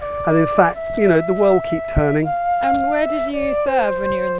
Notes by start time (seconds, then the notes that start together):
0.00 D5
0.74 E5
2.23 F5
2.94 E5
3.32 D5
3.66 C5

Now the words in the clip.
and in fact, you know, the world will keep turning. And where did you serve when you were in the